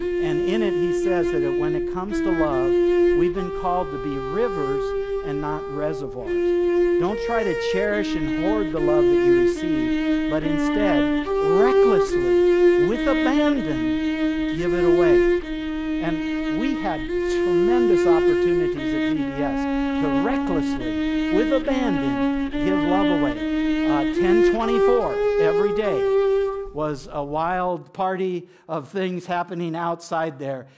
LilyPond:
\new Staff \with { instrumentName = "viola" } { \time 4/4 \tempo 4 = 72 f'2~ f'8 e'8 f'4 | g'2.~ g'8 f'8~ | f'8 ais'4 dis'4 f'4 dis'8~ | dis'8 d'4 g'4 f'4 dis'8 |
d'16 dis'4~ dis'16 f'4 dis'4.~ | dis'8 f'2 dis'8 cis'4~ | cis'4 dis'4 cis'4 d'4 | dis'4 f'8 g'8 gis'4 g'4 | }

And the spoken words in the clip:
And in it, he says that when it comes to love, we've been called to be rivers and not reservoirs. Don't try to cherish and hoard the love that you receive, but instead, recklessly, with abandon, give it away. And we had tremendous opportunities at VBS to recklessly, with abandon, give love away. Uh, 1024 every day was a wild party of things happening outside there.